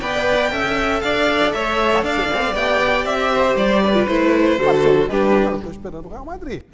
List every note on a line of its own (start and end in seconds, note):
0.00 0.51 B3
0.00 0.50 B4
0.00 0.51 D5
0.00 1.00 G5
0.50 1.02 C#4
0.50 2.53 A4
0.50 1.02 E5
1.00 1.54 D4
1.00 1.55 D5
1.00 1.51 F5
1.52 2.02 A3
1.52 2.04 C#5
1.52 2.03 E5
2.02 2.27 D4
2.02 3.31 D5
2.02 2.54 F5
2.32 2.54 C4
2.54 3.05 B3
2.54 3.94 G4
2.54 3.05 G5
3.05 3.55 C4
3.05 3.56 E5
3.32 3.83 C5
3.55 4.06 G3
3.55 4.07 D5
3.83 4.59 B4
3.94 4.06 F4
4.07 4.58 A3
4.07 4.58 E4
4.07 5.08 C5
4.58 5.09 D3
4.58 5.09 F#4
4.58 5.10 A4
5.09 5.60 G3
5.09 5.61 D4
5.09 5.61 G4
5.09 5.60 B4